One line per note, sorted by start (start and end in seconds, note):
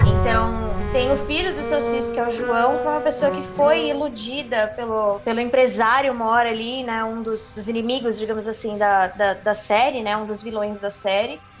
0.00 0.79 F#3
0.79 1.58 G#3
1.58 2.38 A#3
2.41 3.20 B3
3.20 3.60 F#3
3.61 4.01 A#3
4.01 10.19 B3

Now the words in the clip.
Então, tem o filho do seu Cisso, que é o João, que é uma pessoa que foi iludida pelo, pelo empresário mora ali, né? Um dos, dos inimigos, digamos assim, da, da, da série, né? Um dos vilões da série.